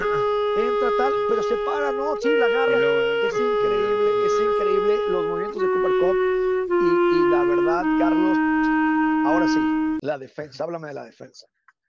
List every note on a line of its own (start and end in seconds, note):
0.00 2.21 G#4
2.21 3.31 A#4
3.31 5.54 G#4
5.56 6.67 F#4
6.67 7.78 F4
7.78 9.99 D#4